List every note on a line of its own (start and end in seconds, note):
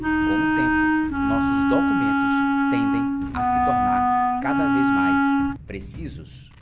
0.00 1.10 D#4
1.10 3.32 C#4
3.32 4.42 B3
4.42 5.53 C#4